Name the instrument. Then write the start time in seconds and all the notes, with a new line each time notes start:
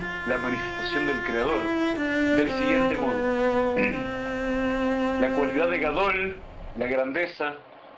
cello
0.00 F4
1.48 E4
1.96 D4
2.48 C4
2.95 B3
3.93 C4